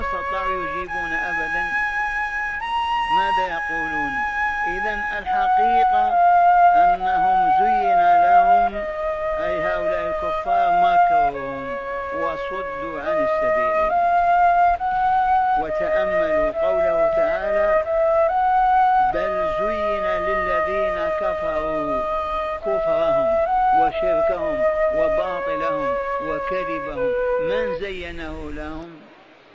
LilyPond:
\new Staff \with { instrumentName = "flute" } { \time 4/4 \tempo 4 = 69 cis''4 gis''2 ais''4 | gis''2 fis''4 f''4 | fis''4 f''4 dis''2 | f''4 cis''2 dis''4 |
f''4 fis''4 dis''4 e''4 | dis''8 e''8 fis''4 dis''2~ | dis''2 e''4 fis''8 e''8 | dis''4 cis''2 b'4 | }